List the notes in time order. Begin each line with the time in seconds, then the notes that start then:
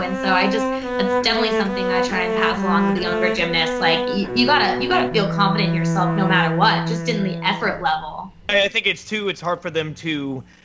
0.00 C4
0.82 B3
1.25 A3
1.66 B3
2.11 A3
2.54 G3
2.98 A3
3.37 B3
4.27 B2
5.11 E3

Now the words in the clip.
And so I just that's definitely something I try and pass along to the younger gymnasts. Like you, you gotta you gotta feel confident in yourself no matter what, just in the effort level. I think it's too it's hard for them to